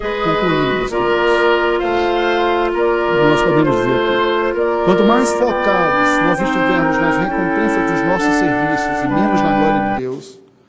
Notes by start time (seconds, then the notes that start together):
0.00 G#3 G#4 B4 D#5
0.45 F#4
0.89 A#3 F4 A#4 D5
1.78 A3 C5 F5
2.73 A#3 A#4 D5
3.63 A3 C5
4.54 A#3 A#4 D5
5.46 B3 D5 G5
5.90 D4
6.37 C4 D#4 C5
6.81 A#4
7.25 C#4 E4 A4
8.15 D4 F#5
9.09 G3 B4 G5